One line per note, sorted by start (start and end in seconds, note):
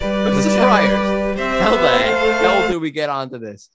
0.00 1.37 G3
0.00 2.05 G4
0.00 1.36 B4
0.00 1.35 D5
1.36 1.70 C4
1.36 2.72 C5
1.36 2.05 E5
1.70 2.02 B3
2.02 2.70 A3
2.02 2.73 A4
2.02 2.73 F5